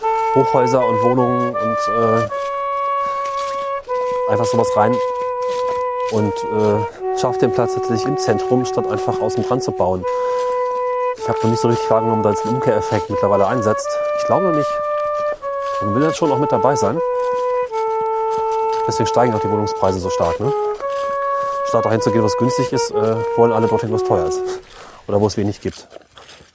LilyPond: \new Staff \with { instrumentName = "saxophone" } { \time 4/4 \tempo 4 = 78 a'4 b'8 cis''8 d''4 cis''4~ | cis''4 b'2. | ais'4 fis'2.~ | fis'4 b'4. a'4.~ |
a'4 b'8 cis''8 d''2 | cis''4 a'4 b'4 a'4~ | a'2 b'8 gis'8 cis''4~ | cis''8 b'4 ais'16 gis'16 ais'4 fis'4 | }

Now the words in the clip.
Hochhäuser und Wohnungen und äh, einfach sowas rein und äh, schafft den Platz tatsächlich im Zentrum, statt einfach außen dran zu bauen. Ich habe noch nicht so richtig wahrgenommen, dass ein Umkehreffekt mittlerweile einsetzt. Ich glaube noch nicht. Man will dann schon auch mit dabei sein. Deswegen steigen auch die Wohnungspreise so stark. Ne? Statt dahin zu gehen, was günstig ist, äh, wollen alle dorthin, was teuer ist. Oder wo es wenig gibt.